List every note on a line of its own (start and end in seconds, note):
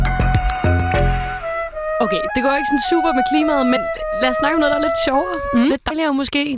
0.00 1.41 F#5
1.41 1.69 E5
1.72 2.28 D#5
2.28 2.83 G#5
2.83 3.39 F#5
3.39 3.96 E5
3.96 4.53 D#5
4.53 5.09 E5
5.12 5.65 C#5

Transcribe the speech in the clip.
Okay, det går ikke sådan super med klimaet, men lad os snakke om noget, der er lidt sjovere. Mm. Lidt dejligere måske.